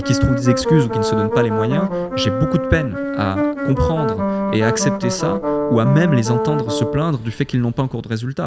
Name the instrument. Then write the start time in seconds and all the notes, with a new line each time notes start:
bassoon
0.00 C#4
0.44 C4
0.63 A#3
0.88 A3
1.29 A#3
1.48 A3
1.69 G3
1.88 F3
2.09 C4
2.90 C#4
3.34 D4
3.55 C#4
3.74 B3
3.95 A3
4.17 G3
4.59 A3
4.78 G3
5.00 F#3
5.18 E3
5.41 D3
5.82 G3
6.23 A3
6.64 D3